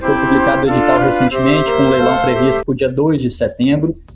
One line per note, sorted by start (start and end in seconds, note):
0.00 0.67 C3
0.00 0.66 E4
0.00 0.66 G4
0.00 0.64 C5
0.64 1.30 D4
0.64 1.30 F4
0.64 0.99 A4
0.64 1.30 F5
0.99 1.30 B4
1.30 1.63 C4
1.30 1.96 G4
1.30 2.62 C5
1.30 1.98 E5
1.65 1.96 A#3
1.96 2.62 A3
1.96 2.31 A4
1.96 2.30 F5
2.30 2.63 G4
2.30 2.62 E5